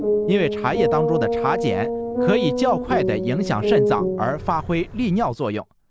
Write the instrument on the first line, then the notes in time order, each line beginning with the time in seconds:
tuba
0.00 G#3
0.74 A#3
2.15 B3
2.88 F#3
3.61 G#3
3.98 F#3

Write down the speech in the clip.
因为茶叶当中的茶碱可以较快地影响肾脏而发挥利尿作用。